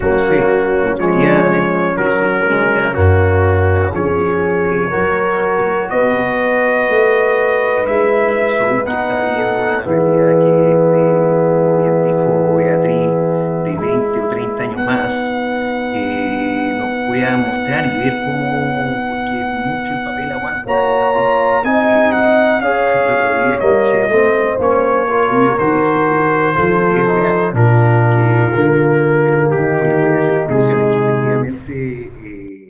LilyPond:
<<
  \new Staff \with { instrumentName = "trumpet" } { \time 4/4 \tempo 4 = 61 fis'4 cis''4 ais'4 fis'4 | cis''2 dis''2 | e''4 fis''4 e''2~ | e''2. fis''4~ |
fis''1~ | fis''4 ais''4 gis''8 fis''8 f''4 | dis''4 cis''4 c''2 | ais'2 g'4 gis'4 | }
  \new Staff \with { instrumentName = "horn" } { \time 4/4 cis'1 | gis'4 ais'4 b'2~ | b'4. a'8 gis'2~ | gis'2 b'2~ |
b'1~ | b'4 cis''4 dis''4 cis''4~ | cis''8 c''4 ais'4. a'4 | f'2 dis'2 | }
  \new Staff \with { instrumentName = "trombone" } { \time 4/4 ais4 gis4 fis8 gis8 ais4 | cis'4 fis'2. | e'4 dis'4 b2~ | b2 e'4 dis'4~ |
dis'1~ | dis'4 fis'8 f'8 dis'4 gis'4 | ais8 c'8 cis'8 f'8 fis'4 f'8 dis'8 | d'4 ais2 gis4 | }
  \new Staff \with { instrumentName = "tuba" } { \time 4/4 fis4 f4 fis4 fis,4 | f4 fis4 b4 a4 | gis4 b4 e2~ | e2 gis4 b4~ |
b1~ | b4 ais4 c'4 cis'4 | g8 a8 ais4 dis4 f4 | ais,4 d4 dis4 c4 | }
>>